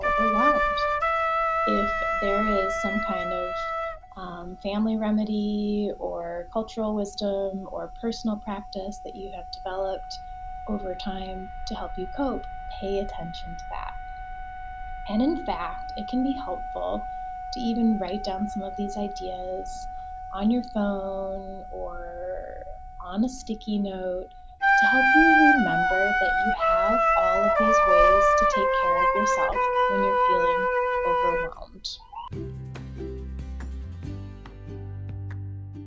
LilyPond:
\new Staff \with { instrumentName = "flute" } { \time 4/4 \tempo 4 = 61 d''4 e''2. | fis''1~ | fis''1~ | fis''1~ |
fis''1~ | fis''1~ | fis''4 g''4 fis''4 e''4 | d''4 c''4 b'2 | }